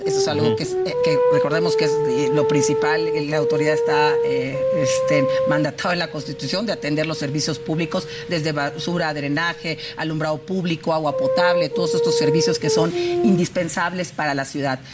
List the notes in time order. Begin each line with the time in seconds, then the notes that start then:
0.00 G4
0.31 A4
0.62 F#4
0.89 B4
1.48 A4
3.28 A#4
4.51 C5
5.68 A#4
11.10 C5
11.71 A#4
12.61 A4
12.90 F4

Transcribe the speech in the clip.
Eso es algo que, es, eh, que recordemos que es lo principal. La autoridad está eh, este, mandatada en la Constitución de atender los servicios públicos, desde basura, drenaje, alumbrado público, agua potable, todos estos servicios que son indispensables para la ciudad.